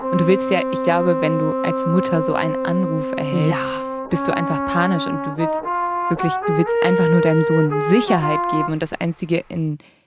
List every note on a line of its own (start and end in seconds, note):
0.00 4.10 C4
4.10 5.37 C#4
5.37 5.63 D#4
5.64 6.15 F4
6.17 6.42 F#4
6.42 6.66 G#4
6.66 7.68 A#4
7.70 8.07 G#4
8.07 8.20 F#4
8.20 8.72 F4